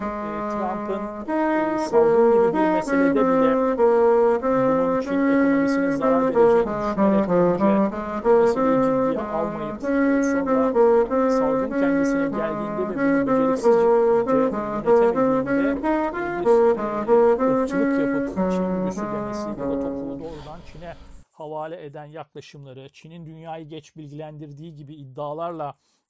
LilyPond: \new Staff \with { instrumentName = "bassoon" } { \time 4/4 \tempo 4 = 95 gis2 dis'4 ais4 | dis'8 cis'8 c'4 ais4 c'4 | cis'4. c'8 ais8 gis8 g8 f8 | g8 gis8 ais8 c'4 gis4 cis'8~ |
cis'8 c'8 ais8 c'4 cis'4 gis8~ | gis8 cis'8 c'8 ais4 c'8 gis8 ais8 | c'8 cis'8 dis'8 f'8 ais8 gis8 ais8 c'8 | cis'4 fis4 gis4 cis4 | }